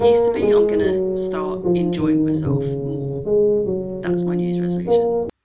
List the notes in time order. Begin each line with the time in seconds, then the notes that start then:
0.00 A#3
0.41 G#3
0.81 F#3
1.64 F3
1.98 D#3
2.45 C#3
3.25 G#3
3.65 F#3
4.04 F3
4.87 A#3